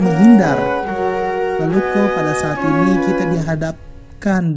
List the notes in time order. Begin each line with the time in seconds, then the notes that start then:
0.00 A#3 C#4 A#4 F#5
0.43 G#3 B4
0.86 F#3 F#4 A#4
1.69 B3 D#5 G#5
2.54 C#4 F4 C#5
2.94 B4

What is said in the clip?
menghindar. Lalu kok pada saat ini kita dihadapkan